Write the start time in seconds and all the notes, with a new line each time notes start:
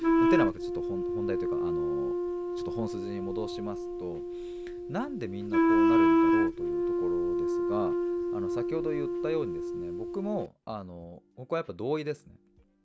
0.00 E4
0.50 F4
5.50 E4
6.49 F4